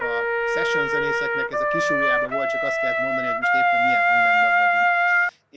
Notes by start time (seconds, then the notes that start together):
0.00 A#4
1.52 D5
2.30 E5
3.42 F5